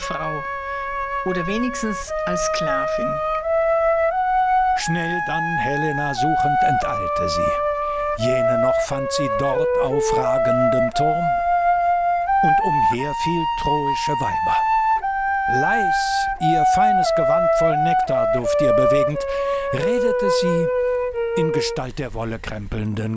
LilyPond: \new Staff \with { instrumentName = "flute" } { \time 4/4 \tempo 4 = 88 cis''2. dis''4~ | dis''4 e''4 fis''4 gis''4~ | gis''4 fis''4 d''2 | e''4 cis''4 b'8 a'8 e''4 |
f''2 g''8 a''8 ais''4~ | ais''4 a''4 g''2 | fis''4 e''4 fis''8 e''8 d''4 | cis''4 b'2 ais'4 | }